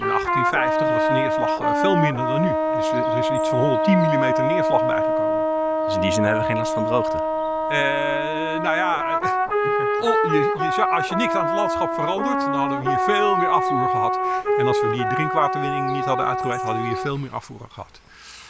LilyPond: \new Staff \with { instrumentName = "trombone" } { \time 4/4 \tempo 4 = 112 g'8 f'8 dis'2 d'4 | dis'1~ | dis'1~ | dis'1~ |
dis'8. e'8 fis'8 gis'4 a'8 gis'8 fis'16~ | fis'8. e'2 cis'4~ cis'16 | fis'2. gis'4 | fis'1 | }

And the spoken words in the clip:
In 1850 was de neerslag uh, veel minder dan nu. Dus er is iets van 110 mm neerslag bijgekomen. Dus in die zin hebben we geen last van droogte? Uh, nou ja, je, je, als je niks aan het landschap verandert, dan hadden we hier veel meer afvoer gehad. En als we die drinkwaterwinning niet hadden uitgebreid, hadden we hier veel meer afvoer gehad.